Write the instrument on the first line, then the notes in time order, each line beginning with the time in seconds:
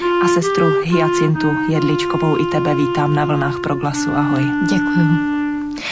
clarinet
0.00 F4
0.41 G4
0.89 F4
1.31 D#4
1.71 F4
3.91 D4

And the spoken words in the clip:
A sestru Hyacintu Jedličkovou i tebe vítám na vlnách proglasu. Ahoj. Děkuju.